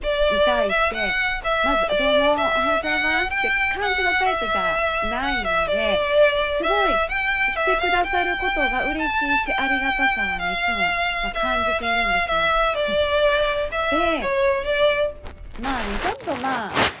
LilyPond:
\new Staff \with { instrumentName = "violin" } { \time 4/4 \tempo 4 = 127 d''4. e''8 fis''4 e''4 | d''4 e''4 fis''4 g''4 | fis''4 e''2 fis''8 e''8 | d''2 e''4 g''4 |
e''8 f''8 g''2 a''4 | g''2 f''2 | e''4 f''4 e''4 d''4~ | d''4 e''4 cis''4 d''4 | }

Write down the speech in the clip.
に対してまず「どうもおはようございます」って感じのタイプじゃないのですごいしてくださることが嬉しいしありがたさはねいつも、まあ感じているんですよ。でまあねちょっとまあ